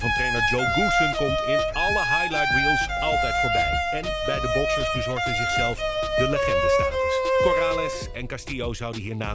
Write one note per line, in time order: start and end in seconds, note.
0.00 0.58 G#5
0.58 1.13 F5
1.13 1.71 D#5
1.74 2.31 G#5
2.31 2.88 G5
2.88 4.03 F5
4.03 5.15 D#5
5.15 5.73 F5
5.78 6.35 D#5
6.35 6.90 C#5
6.90 8.06 C5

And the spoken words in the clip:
van trainer Joe Goosen komt in alle highlight reels altijd voorbij. En bij de boxers bezorgde zichzelf de legendestatus. Corrales en Castillo zouden hierna